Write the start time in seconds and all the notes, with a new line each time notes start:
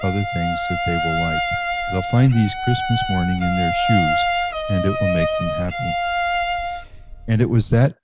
0.00 F5
2.31 F#5
3.40 F5
4.52 D#5
5.70 F5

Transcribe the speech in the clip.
other things that they will like. They'll find these Christmas morning in their shoes, and it will make them happy. And it was that